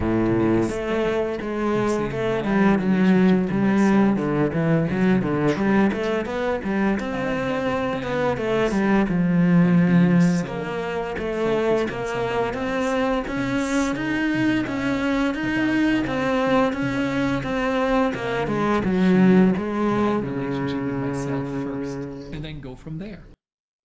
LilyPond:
\new Staff \with { instrumentName = "cello" } { \time 4/4 \tempo 4 = 86 a,4 a4 gis4 a8 g8 | fis4 g4 d8 e8 fis8 d8 | g8 a8 b8 g8 c'4. b8 | a8 g8 f2 ais4 |
a4 ais4 c'4 cis'4 | dis'4 cis'4 dis'4 c'4 | cis'4 c'4 ais8 gis8 fis4 | gis4 cis2. | }